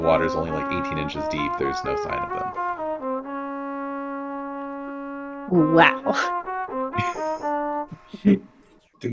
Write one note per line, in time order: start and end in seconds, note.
0.00 0.46 C4
0.48 1.15 C#4
1.15 1.36 D#4
1.36 1.59 F4
1.61 1.84 F#4
1.84 2.07 G#4
2.09 2.29 F4
2.29 2.52 F#4
2.56 2.77 F4
2.77 2.99 D#4
2.99 3.22 C4
3.23 5.53 C#4
5.56 6.01 C4
6.01 6.21 C#4
6.21 6.44 F4
6.45 6.68 F#4
6.70 6.92 C4
6.92 7.15 F4
7.16 7.39 D#4
7.41 7.87 D4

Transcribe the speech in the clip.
water is only like 18 inches deep, there's no sign of them. Wow. Did